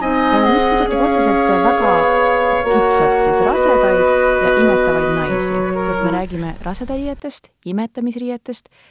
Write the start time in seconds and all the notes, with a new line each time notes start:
0.00 C4 D#4 D#5 G#5
0.42 G#4 F#5
0.86 C#4 C#5 F5
1.78 B3
2.63 A#3 F#4 F#5
3.52 B3 B4 D#5
4.41 B2
5.28 F#3 C#5
5.74 A#4
5.98 E4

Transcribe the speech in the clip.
eh, mis puudutab otseselt väga kitsalt siis rasedaid ja imetavaid naisi, sest me räägime rasedariietest, imetamisriietest